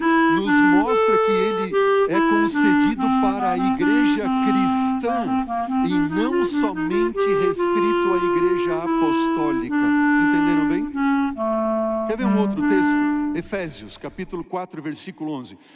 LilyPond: \new Staff \with { instrumentName = "clarinet" } { \time 4/4 \tempo 4 = 143 e'4 d'4 a'2 | g'4 e'4 d'4 c'4 | b8 c'8 d'4 c'2 | ais8 c'8 ais8 c'8 d'8 dis'8 f'8 d'8 |
dis'8 f'8 g'4 f'2~ | f'4 e'2 d'4~ | d'2 cis'4 a4~ | a4 g4 d'2 | }